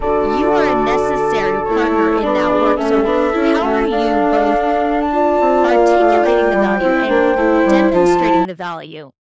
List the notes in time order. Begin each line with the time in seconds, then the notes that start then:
0.00 D3 F#4 A4 D5
1.64 A3 E4 C#5
2.22 B3 D4 D5
2.49 G#4
2.76 A3 C#4 A4 E5
3.04 B3 D4
3.33 C#4 E4
3.60 A3 C#4
3.90 D4 F5
5.01 A5
5.12 F4 D5
5.40 C4
5.69 A#3 F5
5.99 A3
6.23 A#3 G5
6.52 G3
6.78 C4 E4 C5
7.08 A#3 D4
7.35 A3 E4
7.65 G3
7.92 F3 F4 A5
8.20 E4